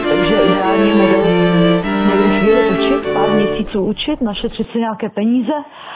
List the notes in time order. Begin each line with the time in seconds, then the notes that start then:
0.00 A#3 D4 F4 D5
0.33 G4
0.62 A3 E4 A4 C#5
0.90 G3
1.22 F3 F4 D5
1.51 E4
1.82 G3 D4 A#4 E5
2.41 A3 C#4 A4
2.75 G4
3.03 D3 A3 F#4 D5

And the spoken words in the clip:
Takže ideální model někde chvíli učit, pár měsíců učit, našetřit si nějaké peníze,